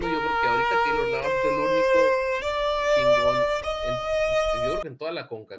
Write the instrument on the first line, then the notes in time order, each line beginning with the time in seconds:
violin
0.02 A#4
1.22 C5
2.42 D5
3.63 D#5